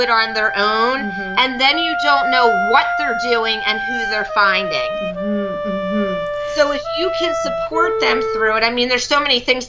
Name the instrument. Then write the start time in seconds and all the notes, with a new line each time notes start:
clarinet
0.00 G5
1.70 F5
3.42 G5
4.27 D#5
5.14 D5
6.83 E5
7.70 A4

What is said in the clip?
it on their own, mm-hmm. and then you don't know what they're doing and who they're finding. Mm-hmm, mm-hmm. So if you can support them through it, I mean, there's so many things